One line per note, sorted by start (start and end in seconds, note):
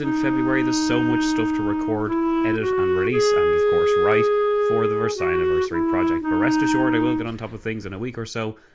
0.00 2.05 D#4
2.05 2.57 E4
2.59 3.10 F#4
3.10 5.15 G#4
5.15 5.67 F#4
5.69 6.20 E4
6.20 7.24 D#4